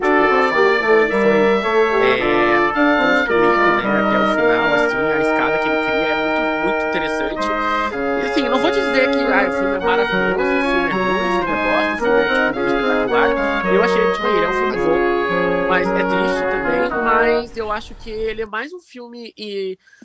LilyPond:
<<
  \new Staff \with { instrumentName = "oboe" } { \time 4/4 \tempo 4 = 110 d''2 e''2 | d''4 f''4 d''4 dis''4 | f''4 g''2.~ | g''4. dis''4 f''4.~ |
f''2 fis''4 gis''4 | ais''4 gis''4 fis''4 f''4 | fis''8 f''8 dis''2 cis''4~ | cis''4 ais'4 gis'4 fis'4 | }
  \new Staff \with { instrumentName = "trumpet" } { \time 4/4 a'4 d''2 cis''4 | a'2 ais'2~ | ais'1~ | ais'4. c''4 gis'4.~ |
gis'2 ais'4 b'8 cis''8~ | cis''4 c''4 ais'4 gis'4 | cis''2 c''4 gis'4~ | gis'4. fis'4 f'8 dis'4 | }
  \new Staff \with { instrumentName = "horn" } { \time 4/4 fis'4 g'8 a'8 ais'4 a'8 g'8 | f'4 d'4 f'4 dis'4~ | dis'8 d'8 dis'2.~ | dis'2~ dis'8 cis'4.~ |
cis'2~ cis'8 fis'4 f'8 | fis'8 f'8 dis'4 cis'8 dis'8 f'8 dis'8 | cis'4 ais'4 gis'8 fis'8 f'4 | cis'2~ cis'8 b8 ais4 | }
  \new Staff \with { instrumentName = "bassoon" } { \time 4/4 d'8 c'8 ais8 a8 g4 a4 | d4 d'8 c'8 ais8 gis8 g4 | ais4 dis2.~ | dis4. gis4 cis4.~ |
cis8 cis'8 c'8 cis'8 ais8 fis8 cis'4 | fis4 gis4 ais8 c'8 cis'8 c'8 | ais8 gis8 fis4 gis4 cis4 | f4 fis4 cis4 dis4 | }
>>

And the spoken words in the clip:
tipo, a forma como ele foi é, construído, né, até o final, assim, a escada que ele cria é muito, muito interessante. E assim, não vou dizer uhum. que ah, o filme é maravilhoso, o filme é ruim, o filme é bosta, o filme é, tipo, espetacular. Eu achei, tipo, ele é um filme mas... bom, mas é triste também, mas eu acho que ele é mais um filme e